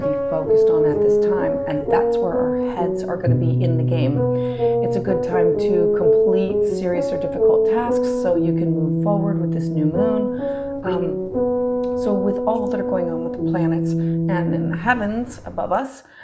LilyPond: \new Staff \with { instrumentName = "tuba" } { \time 4/4 \tempo 4 = 130 cis'4 a4 gis4 cis'4 | ais4 b4 fis4 b,4~ | b,4 b4 ais4 b8 a8 | gis4 a4 gis8 fis8 cis'4 |
a4 b4 e2~ | e4. b4 cis'4 fis8~ | fis8 b2.~ b8~ | b4 e2. | }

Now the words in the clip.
be focused on at this time, and that's where our heads are going to be in the game. It's a good time to complete serious or difficult tasks so you can move forward with this new moon. Um, so, with all that are going on with the planets and in the heavens above us,